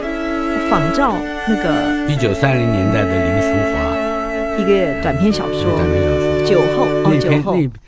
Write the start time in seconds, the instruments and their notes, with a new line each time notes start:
0.00 cello C#4, viola E4, violin A4 E5
1.11 viola D4, cello D4, violin F#5
2.16 cello A3, viola C#4, violin E5
5.29 cello D3, viola F#4, violin D5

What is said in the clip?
仿照那个一九三零年代的林淑华。一个短篇小说，嗯、短篇小说《酒后》哦，那篇酒后那